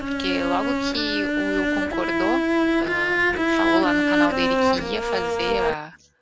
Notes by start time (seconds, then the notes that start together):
0.00 C#4
0.95 D4
1.91 E4
2.87 F4
3.36 E4
3.83 D4
4.30 C4
4.79 A#3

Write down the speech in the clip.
Porque logo que o Will concordou, uh, falou lá no canal dele que ia fazer a,